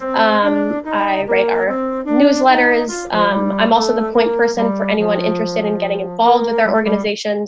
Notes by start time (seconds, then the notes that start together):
0.00 C4
0.42 D4
0.84 D#4
1.26 A#3
1.67 C4
2.04 D4
2.49 D#4
2.87 F4
3.12 F3
3.30 G3
3.74 A3
4.13 A#3
4.56 G3
4.98 F3
6.21 A#3
6.65 G3
6.72 A3
6.84 G3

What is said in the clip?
Um, I write our newsletters. Um, I'm also the point person for anyone interested in getting involved with our organization.